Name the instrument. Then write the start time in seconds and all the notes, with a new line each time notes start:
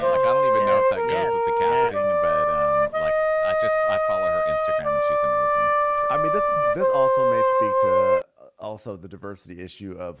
saxophone
0.00 C5
0.94 A#4
1.91 D5
2.92 D#5
4.83 D5
6.78 C5